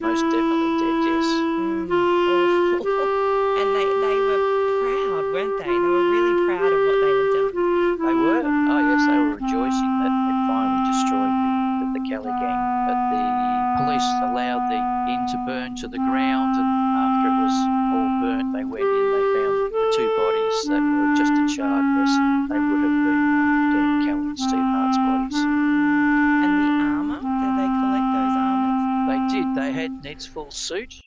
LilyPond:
\new Staff \with { instrumentName = "clarinet" } { \time 4/4 \tempo 4 = 64 e'2 f'4 g'4~ | g'2 f'4 g'4 | f'8 e'8 d'4 c'2~ | c'4 b2.~ |
b4 c'2. | g'4 a'4 d'4 cis'4 | d'2 c'4 d'4~ | d'4 c'2. | }